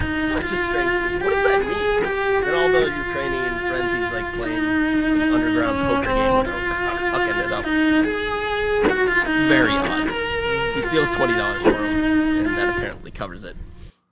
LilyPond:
\new Staff \with { instrumentName = "cello" } { \time 4/4 \tempo 4 = 149 dis'4 f'2 g'4 | gis'4 g'4 fis'4 f'4~ | f'2. dis'4~ | dis'2 cis'4 c'4 |
f'2. dis'4 | gis'2 fis'8 f'8 dis'4 | cis'8 dis'8 ais'2 f'4~ | f'4 dis'2 f'4 | }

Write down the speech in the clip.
Such a strange thing. What does that mean? Then all the Ukrainian friends he's like playing some underground poker game with her, hucking it up. Very odd. Mhm. He steals twenty dollars for him, and that apparently covers it.